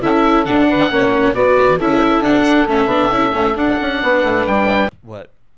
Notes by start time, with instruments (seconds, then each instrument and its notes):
0.00 bassoon C#4, viola E4, saxophone A4, oboe E5
0.45 viola D4, bassoon D4, oboe F#5
0.68 saxophone B4
0.89 bassoon A#3, viola C#4, saxophone C#5
1.33 bassoon B3, viola F#4, saxophone B4, oboe D5
1.77 bassoon C#4, viola E4, saxophone A4, oboe E5
2.20 bassoon D4, viola D4, oboe F#5
2.67 bassoon A3, viola C#4, oboe E5
2.86 bassoon B3, viola D4
3.11 bassoon C#4, viola E4
3.31 bassoon A3, viola C#4
3.55 bassoon D4, viola D4, oboe F#5
3.81 bassoon C#4
4.02 bassoon B3, saxophone B4
4.23 bassoon A3
4.46 bassoon G3, oboe G5